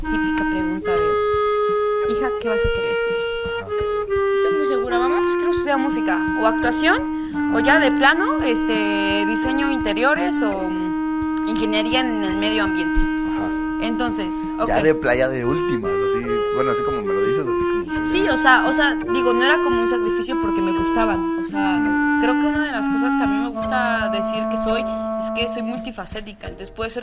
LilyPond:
\new Staff \with { instrumentName = "clarinet" } { \time 4/4 \tempo 4 = 74 dis'4 gis'2 ais'4~ | ais'8 gis'8 g'4 f'4 dis'4~ | dis'4 d'4 dis'2~ | dis'8 d'8 dis'2.~ |
dis'2. f'8 g'8 | gis'4 g'8 f'8 dis'4. f'8~ | f'4 e'4. d'4. | cis'4 a2. | }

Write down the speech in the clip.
típica pregunta de, hija, ¿qué vas a querer estudiar? Ajá. Yo muy segura, mamá, pues quiero estudiar música o actuación o ya de plano, este, diseño interiores o mm, ingeniería en el medio ambiente. Ajá. Entonces. Ya de playa de últimas, así, bueno, así como me lo dices, así como que ya. Sí, o sea, o sea, digo, no era como un sacrificio porque me gustaban. O sea, creo que una de las cosas que a mí me gusta decir que soy es que soy multifacética. Entonces puedo ser